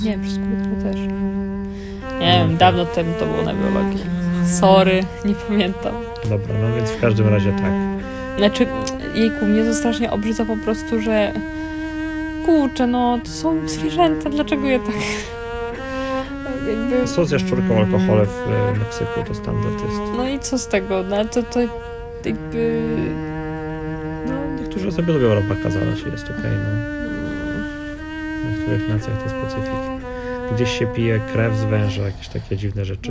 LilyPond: \new Staff \with { instrumentName = "cello" } { \time 4/4 \tempo 4 = 60 g2 c'8 ais8 a8 g8 | f4 ais4. a8 g4 | c'4 d'4 dis'2~ | dis'4~ dis'16 dis4 gis4 ais8 c'16~ |
c'16 cis'4 fis4 b8 ais8 gis8.~ | gis16 ais2 dis4.~ dis16~ | dis4 dis'4 d'2 | dis'4 c'4 b4 c'4 | }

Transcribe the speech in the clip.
Nie, przez skórę trochę też. Nie No, wiem, okej. dawno temu to było na biologii. Sorry, nie pamiętam. Dobra, no więc w każdym razie tak. Znaczy, jejku, mnie to strasznie obrzydza po prostu, że kurczę, no to są zwierzęta, dlaczego je tak jakby... Sos z jaszczurką, alkohole w e, Meksyku to standard jest. No i co z tego? No to, to jakby... No, niektórzy sobie lubią robaka zalać i jest okej, no. mm, Na których nacjach to specyfik. Gdzieś się pije krew z węża, jakieś takie dziwne rzeczy.